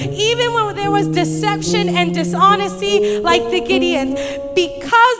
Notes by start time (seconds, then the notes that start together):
0.00 C#3
0.80 D#3
1.65 F3
2.45 F#3
2.85 G#3
3.28 A#3
3.69 C4
4.09 C#4